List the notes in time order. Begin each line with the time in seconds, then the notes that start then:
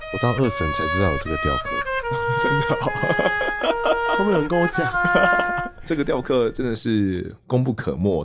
0.00 D#5
0.42 C#5
1.24 D#5
1.64 C#5
1.85 C5
2.02 A#4
2.85 G#4
3.67 A#4
4.51 G#4
4.72 F#4
4.91 F4